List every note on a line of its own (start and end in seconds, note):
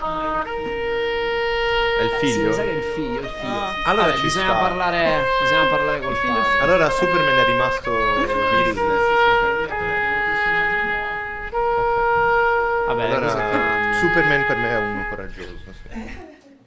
0.00 0.45 D#4
0.45 3.22 A#4
3.22 5.04 D#5
5.04 5.97 C5
6.01 6.87 C#5
6.87 7.79 C5
7.83 8.27 C#5
8.27 8.73 C5
8.76 9.68 A#4
9.69 11.52 G#4
11.52 13.36 A#4
13.36 15.21 G#4